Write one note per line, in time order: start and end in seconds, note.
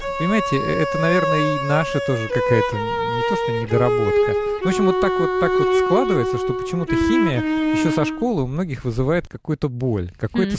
0.00 2.30 C#5
2.30 2.72 B4
2.72 3.64 A#4
3.68 4.60 G#4
4.60 6.86 F#4
6.86 7.33 E4
7.34 8.26 D#4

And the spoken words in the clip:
понимаете, это, наверное, и наша тоже какая-то, не то что недоработка. Ну, в общем, вот так вот, так вот складывается, что почему-то химия еще со школы у многих вызывает какую-то боль, какой-то Мгм.